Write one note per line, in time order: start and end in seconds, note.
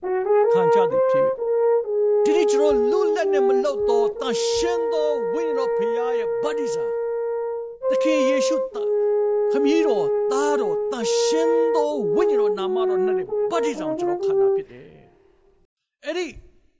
0.02 0.25 F#4
0.25 0.44 G#4
0.44 0.89 A#4
0.89 1.35 C5
1.38 1.84 A#4
1.84 3.20 G#4
3.20 3.66 G4
3.66 4.12 G#4
4.15 7.81 A#4
7.81 8.71 C5
8.71 10.98 G#4
10.98 11.89 A#4
11.91 12.56 G#4
12.56 13.25 F#4
13.28 13.51 G#4
13.51 13.74 A#4
13.75 13.97 D#4
13.97 14.19 F4
14.19 14.65 G4